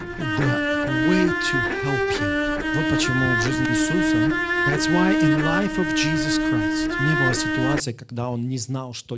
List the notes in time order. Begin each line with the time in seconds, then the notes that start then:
0.00 F4
0.20 D#4
0.44 D4
0.87 D#4
1.27 F4
1.72 G4
2.17 D4
2.61 D#4
3.02 F4
3.47 D#4
4.30 F4
4.75 D#4
5.41 D4
5.62 D#4
6.89 F4
7.34 D#4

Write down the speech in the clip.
the way to help you. Вот почему в жизни Иисуса That's why in life of Jesus Christ, не было ситуации, когда Он не знал, что